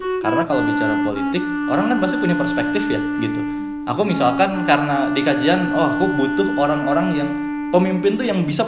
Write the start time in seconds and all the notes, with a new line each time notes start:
0.00 F#4
0.22 E4
0.48 D4
1.12 C#4
1.33 D4
4.04 C#4
4.50 D4